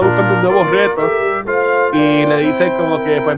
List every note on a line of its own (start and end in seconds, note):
0.00 0.47 A#2
0.00 0.46 D4
0.00 0.47 F4
0.00 0.48 A#4
0.47 0.96 A#3
0.47 0.97 F4
0.47 1.44 A#4
0.47 0.96 D5
0.96 1.20 A3
0.96 1.46 G4
0.96 1.45 E5
1.20 1.44 G3
1.45 1.93 A3
1.45 2.42 F4
1.45 1.94 C5
1.45 1.92 F5
1.92 2.40 A#3
1.92 2.43 D5
1.92 3.36 G5
2.40 3.36 C4
2.40 3.36 E4
2.40 2.90 C5
2.90 3.36 A#4